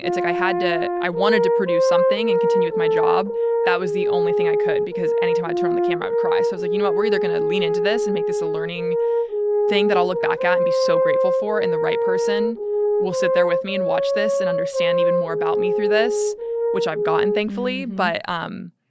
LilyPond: \new Staff \with { instrumentName = "horn" } { \time 4/4 \tempo 4 = 110 f'2 ais'4 c''4 | ais'4 a'4 ais'4 gis'4~ | gis'4 ais'4 f'4 ais'4 | gis'1 |
ais'4 gis'4. ais'8 c''4~ | c''4 ais'2 gis'4 | c''4 cis''2 c''4 | gis'2 ais'4 gis'4 | }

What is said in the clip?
It's like I had to, I wanted to produce something and continue with my job. That was the only thing I could because anytime I turn on the camera, I would cry. So I was like, you know what, we're either going to lean into this and make this a learning thing that I'll look back at and be so grateful for, and the right person will sit there with me and watch this and understand even more about me through this, which I've gotten thankfully. Mhm. But um,